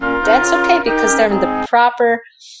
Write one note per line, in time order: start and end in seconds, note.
0.00 0.20 A#2
0.00 0.20 C#4
0.00 0.85 F4
0.00 1.28 A#4
0.21 0.40 C3
0.21 0.40 D#4
0.40 0.82 C#3
0.40 0.82 F4
0.85 1.27 D#3
0.85 1.03 D#4
0.85 1.27 G4
1.03 1.24 C#4
1.27 1.66 G#2
1.27 1.66 C4
1.27 1.66 D#4
1.27 1.66 G#4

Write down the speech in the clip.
That's okay because they're in the proper